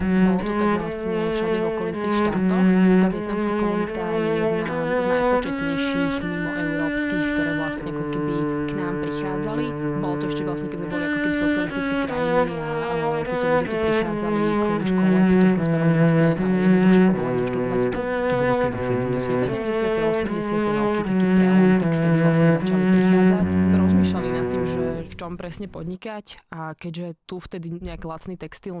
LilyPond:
\new Staff \with { instrumentName = "cello" } { \time 4/4 \tempo 4 = 77 fis8 gis8 a4. gis8 fis4 | gis4 a4 b4 cis'4 | d'2 d2~ | d2 d'4 cis'8 b8 |
ais4 b8 a8 gis4 fis4 | e4 fis4 b,4 b4 | b,4 a4 gis4 fis4 | e4 fis4 fis,4 b,4 | }